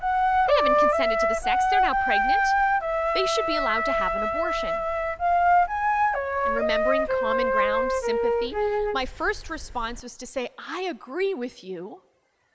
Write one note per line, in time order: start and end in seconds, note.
0.00 0.47 F#5
0.47 0.92 D5
0.92 1.39 E5
1.42 1.89 F#5
1.90 2.80 G5
2.80 5.17 E5
5.18 5.66 F5
5.67 6.14 G#5
6.14 6.59 C#5
6.59 7.06 D#5
7.07 8.01 C5
8.01 8.48 A#4
8.51 8.99 G#4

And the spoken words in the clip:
They haven't consented to the sex, they're now pregnant. They should be allowed to have an abortion. And remembering common ground, sympathy, my first response was to say, I agree with you